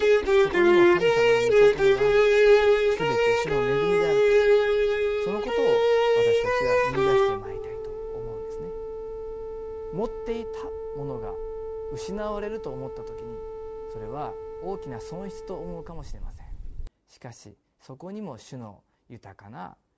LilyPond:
\new Staff \with { instrumentName = "violin" } { \time 4/4 \tempo 4 = 121 gis'8 g'8 f'4 ais'4 gis'8 g'8 | gis'2 ais'4 gis'4~ | gis'2. ais'4~ | ais'4 b'4 g'4 a'4~ |
a'1~ | a'1~ | a'1~ | a'1 | }